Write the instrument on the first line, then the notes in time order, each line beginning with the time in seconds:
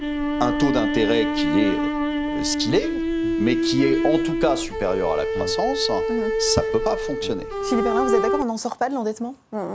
viola
0.00 D4
2.81 E4
4.71 A4
7.50 G4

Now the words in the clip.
un taux d'intérêt qui est euh, ce qu'il est, mais qui est en tout cas supérieur à la croissance, mmh. ça ne peut pas fonctionner. Philippe Berlin, vous êtes d'accord On n'en sort pas de l'endettement?